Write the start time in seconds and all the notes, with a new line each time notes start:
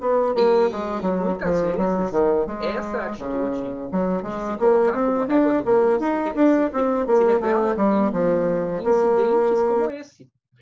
0.00 B3
0.34 A#3
0.71 G#3
1.01 F#3
1.43 F3
1.77 F#3
2.11 D#3
2.46 G#3
3.18 C#3
3.91 F#3
4.22 G#3
4.59 A#3
4.93 C4
5.27 D4
5.65 A#3
5.99 D#4
6.35 D4
6.73 C4
7.06 A#3
7.40 A3
7.76 G3
8.12 F3
8.83 A#3